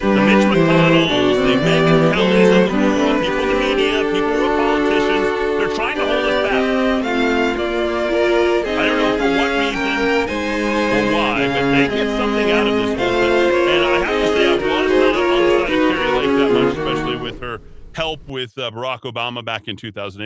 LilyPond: <<
  \new Staff \with { instrumentName = "violin" } { \time 4/4 \tempo 4 = 111 b'4 c''4 d''2 | c''4 b'2 a'4~ | a'2. d''4 | dis''4 f''4 d''2 |
dis''4 f''4 g''4 gis''4~ | gis''4 f''4 dis''2 | f''4 cis''4 dis''4 ais'8 c''8 | cis''4 b'8 ais'8 gis'4 fis'4 | }
  \new Staff \with { instrumentName = "violin" } { \time 4/4 g'2 fis'4 g'4 | a'8. fis'16 d'4 g'2 | fis'2. g'4~ | g'4 f'2 ais'4 |
gis'2 ais'4 c''4~ | c''4 gis'2. | c''4. ais'8 gis'4 fis'8 gis'8 | ais'8 gis'8 fis'4. f'8 fis'4 | }
  \new Staff \with { instrumentName = "viola" } { \time 4/4 d'4 e'4 d'8 c'8 b4 | a4 b8 c'8 d'2~ | d'1 | c'2 ais4 f'4 |
dis'4 cis'2 dis'4~ | dis'4 cis'4 c'2 | f'2 dis'8 f'8 fis'4 | f'4 dis'8 fis'8 cis'8 b8 ais4 | }
  \new Staff \with { instrumentName = "cello" } { \time 4/4 g4 e4 b,4 e4 | fis4 g8 a8 b8 c'8 d'4~ | d'2. b4 | c'4 a4 ais2 |
c'4 cis'4 ais4 gis4~ | gis4 cis4 gis2 | a4 ais4 c'8 cis'8 dis'4 | ais4 dis'8 b8 cis'8 cis8 dis4 | }
>>